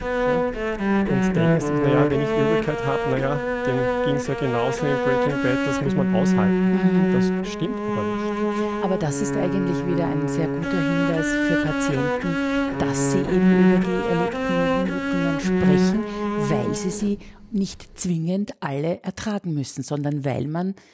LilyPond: \new Staff \with { instrumentName = "cello" } { \time 4/4 \tempo 4 = 113 b4 a8 g8 fis8 e8 d4 | a4 ais4 b2 | ais4 b4 cis'4 fis4~ | fis2 gis2~ |
gis4 cis2. | cis'4 d'4 cis'8 b8 cis'4 | cis4 fis4 ais4 c'4 | cis'4 fis4 gis2 | }